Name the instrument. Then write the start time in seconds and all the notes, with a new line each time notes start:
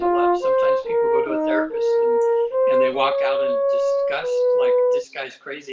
horn
0.00 F4
0.40 C5
0.85 A#4
1.26 D#4
1.70 A#4
2.50 C5
2.93 C#5
4.20 B4